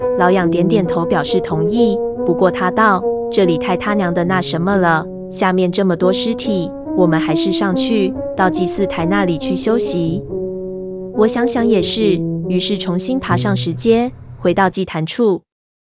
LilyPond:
\new Staff \with { instrumentName = "tuba" } { \time 4/4 \tempo 4 = 140 b4 e4 b4 ais8 gis8 | ais4 b2 ais4 | b4 cis'4 cis4 fis4~ | fis2 b4 cis'4 |
dis'4 e'4 c'4 cis'8 dis'8 | f'8 cis'8 dis'8 cis'8 c'8 gis8 cis'8 cis8 | fis2 b8 ais8 gis8 fis8 | e4 fis2 b,4 | }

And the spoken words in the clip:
老养点点头表示同意。不过他道：“这里太他娘的那什么了，下面这么多尸体，我们还是上去到祭祀台那里去休息。”我想想也是，于是重新爬上石阶，回到祭坛处。